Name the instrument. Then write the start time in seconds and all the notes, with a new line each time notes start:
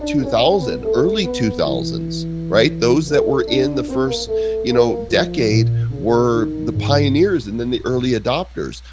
tuba
0.00 D4
0.23 C#4
0.60 B3
0.83 A3
1.23 B3
1.63 E3
3.09 A3
3.47 D4
3.88 C4
4.06 A#3
4.27 A3
4.68 A#3
5.10 F3
5.49 A#2
5.89 C#3
6.31 D#3
6.73 G#2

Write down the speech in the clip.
2000 early 2000s right? Those that were in the first you know decade were the pioneers and then the early adopters.